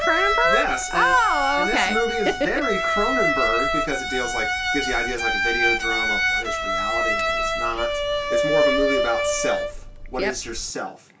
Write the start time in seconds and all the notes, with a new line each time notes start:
0.00 E5
0.67 F#5
2.61 E5
3.87 F#5
5.18 G5
5.79 F#5
6.45 E5
7.77 D5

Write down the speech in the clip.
Cronenberg? Yes. and- Oh, And okay. this movie is very Cronenberg because it deals like gives you ideas like a Videodrome of what is reality and what is not. It's more of a movie about self. What is Yep. yourself?